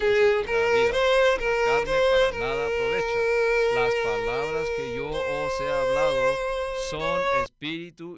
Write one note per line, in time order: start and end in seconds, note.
0.00 0.44 G#4
0.47 0.92 A#4
0.92 1.38 C5
1.38 1.85 A#4
1.86 2.31 C5
2.31 5.10 A#4
5.12 6.98 C5
7.00 7.46 C#5